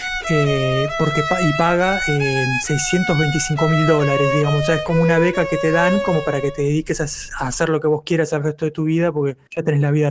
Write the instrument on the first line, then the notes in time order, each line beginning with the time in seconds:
violin
0.00 F#5
0.23 E5
0.45 D#5
0.89 E5
1.79 F#5
2.19 G#5
2.66 F#5
3.56 E5
3.99 C#5
4.43 D#5
4.88 B4
5.33 C#5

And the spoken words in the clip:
eh, porque y paga 625 mil dólares, digamos. O sea, es como una beca que te dan como para que te dediques a, hacer lo que vos quieras el resto de tu vida, porque ya tenés la vida